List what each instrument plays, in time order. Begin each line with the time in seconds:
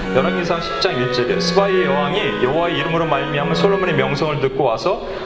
0.00 cello F#3 C#4, clarinet A#4, oboe F#5
0.44 cello G#3 G#4, clarinet B4, oboe E5
0.66 cello A#3, clarinet C#5
0.85 cello B3 F#4, oboe D#5, clarinet D#5
1.07 clarinet B4
1.27 cello F3 G#4, oboe C#5
1.69 cello F#3 F#4, clarinet A#4
2.12 cello G#3 D#4, clarinet G#4, oboe B4
2.54 cello A#3 C#4, clarinet F#4, oboe C#5
2.76 clarinet E4
2.97 cello B3, clarinet D#4, oboe D#5
3.37 cello F3, clarinet G#4, oboe C#5
3.80 cello G3 A#3, clarinet A#4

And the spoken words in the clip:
열왕기상 10장 1절이에요. 스바의 여왕이 여호와의 이름으로 말미암은 솔로몬의 명성을 듣고 와서